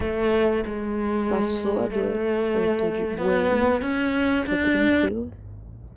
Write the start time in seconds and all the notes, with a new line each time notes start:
0.00 A3
0.65 G#3
1.90 A3
3.17 B3
3.81 C#4
4.46 D4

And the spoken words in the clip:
passou a dor, eu tô de buenas, tô tranquila.